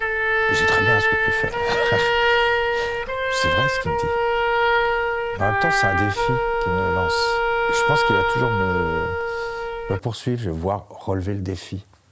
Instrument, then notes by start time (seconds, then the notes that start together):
oboe
0.00 A4
1.52 A#4
3.07 C5
3.85 A#4
5.38 G4
6.15 A#4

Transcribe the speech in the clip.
Mais c'est très bien ce que tu fais. c'est vrai ce qu'il me dit. Mais en même temps, c'est un défi qui me lance. Je pense qu'il va toujours me, poursuivre, je vais voir relever le défi.